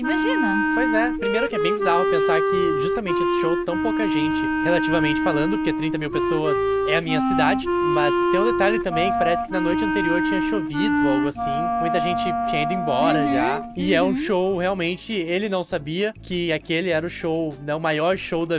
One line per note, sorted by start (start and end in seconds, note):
0.00 1.18 D#4
1.18 1.49 A#4
1.50 1.78 G#4
1.78 3.01 G4
3.04 3.65 F4
3.67 6.09 D#4
6.09 6.40 F4
6.41 7.03 G4
7.03 7.63 C4
7.63 8.85 F4
8.86 9.47 A#3
9.48 10.69 D#4
10.69 11.31 D4
11.34 13.79 A#3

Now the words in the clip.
Imagina! Pois é, primeiro que é bem bizarro pensar que justamente esse show, tão pouca gente, relativamente falando, porque 30 mil pessoas é a minha cidade, mas tem um detalhe também que parece que na noite anterior tinha chovido algo assim, muita gente tinha ido embora Uhum, já, e é um uhum. show, realmente, ele não sabia que aquele era o show, né, o maior show da